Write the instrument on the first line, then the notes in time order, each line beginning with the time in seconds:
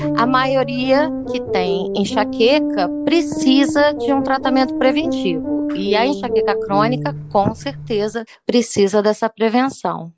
tuba
0.00 D4
0.39 C#4
0.82 C4
1.25 B3
1.46 A3
1.64 G3
2.10 C4
2.51 D4
3.32 D#4
3.77 D4
3.97 A#3
4.18 C4
4.42 D4
4.59 D#4
4.79 D4
5.03 C4
5.43 D4
5.84 G3
6.28 A3
6.69 D3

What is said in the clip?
a maioria que tem enxaqueca precisa de um tratamento preventivo. E a enxaqueca crônica, com certeza, precisa dessa prevenção.